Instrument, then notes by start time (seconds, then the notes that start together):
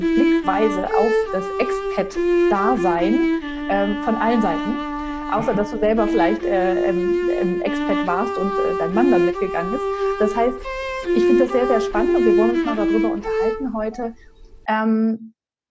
viola
0.01 E4
0.42 D4
0.88 A4
1.26 G4
2.15 F4
2.55 G4
2.76 F4
2.98 E4
3.41 D4
5.97 E4
6.40 F4
7.65 D4
8.07 G4
8.93 F4
9.33 G4
10.63 C5
11.04 F4
11.49 G4
11.94 F4
12.54 E4
12.64 D4
12.76 E4
13.23 A4